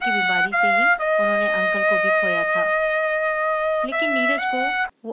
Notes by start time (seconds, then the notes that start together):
0.00 F#5
0.51 F5
0.98 D#5
3.91 E5
4.38 F#5